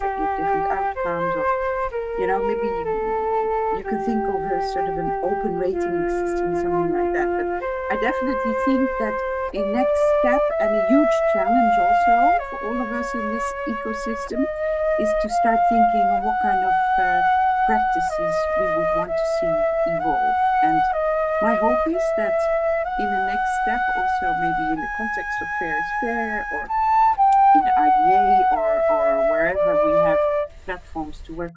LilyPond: \new Staff \with { instrumentName = "flute" } { \time 4/4 \tempo 4 = 63 g'4 c''4 ais'4 a'4 | g'2 f'2 | c''2 d''4 e''4 | f''4 cis''2 dis''4 |
f''4 fis''2 dis''4 | e''4 fis''4 dis''4 e''4 | fis''2 gis''2 | a''8 g''8 fis''4 e''4 d''4 | }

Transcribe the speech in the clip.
that give different outcomes? Or, you know, maybe you, you can think of a sort of an open rating system and something like that. But I definitely think that a next step and a huge challenge also for all of us in this ecosystem is to start thinking on what kind of uh, practices we would want to see evolve. And my hope is that in the next step, also maybe in the context of FAIRsFAIR or in the RDA or, or wherever we have platforms to work